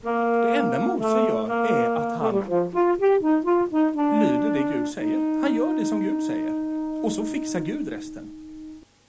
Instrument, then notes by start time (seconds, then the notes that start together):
saxophone
0.03 A#3
0.99 A3
1.47 A#3
2.21 A3
2.31 G3
2.47 F3
2.73 F4
2.98 G4
3.20 D#4
3.43 F4
3.70 D#4
3.94 D4
4.92 D#4